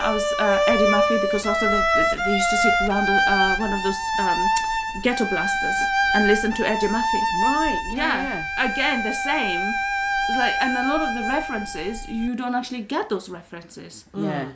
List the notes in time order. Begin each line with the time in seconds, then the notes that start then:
0.00 D5
1.44 E5
2.17 F5
2.90 G5
3.59 A5
5.09 G5
6.50 A5
7.96 G5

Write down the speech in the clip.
I was uh, Eddie Murphy because also they they used to sit around uh, one of those um, ghetto blasters and listen to Eddie Murphy Right. Yeah. yeah. yeah. again the same it's like and a lot of the references you don't actually get those references Yeah.